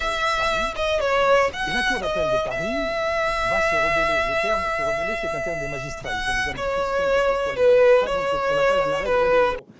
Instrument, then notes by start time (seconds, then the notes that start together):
violin
0.00 E5
0.76 D#5
1.00 C#5
1.53 F#5
2.01 D#5
2.50 E5
6.03 F#5
6.56 C#5
7.56 B4
8.06 C#5
9.05 B4